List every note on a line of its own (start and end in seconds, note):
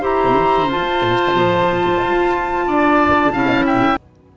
0.00 0.68 E4
0.00 0.66 G4
0.00 2.64 C5
0.00 0.70 A#5
0.68 1.34 F4
0.68 3.34 F4
0.68 3.66 A5
1.34 2.00 F3
2.00 2.66 F4
2.67 3.33 D4
2.67 3.32 D5
3.32 3.97 C#4
3.32 3.97 E4
3.32 3.65 F5
3.65 3.97 E5
3.65 3.97 G5